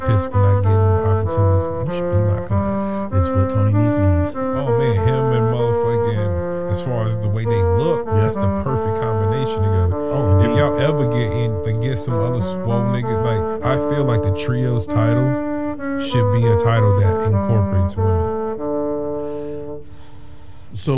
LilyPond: \new Staff \with { instrumentName = "bassoon" } { \time 4/4 \tempo 4 = 97 c'8 b8 a4 e4 f4 | g4 c'4 d'4 c'8 ais8 | a4 ais4 f2 | ais4 a8 g8 a2 |
d2.~ d8 e8 | fis8 g8 a4 d2 | d'4. cis'8 b8 ais8 b8 a8 | g4 a4 d2 | }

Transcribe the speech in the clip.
pissed for not getting opportunities you should be my client It's what Tony Nese needs. oh man him and motherfucking as far as the way they look, Yep. it's the perfect combination together. Oh, If y'all ever get in, like, get some other swole nigga, like I feel like the trios title should be a title that incorporates women. So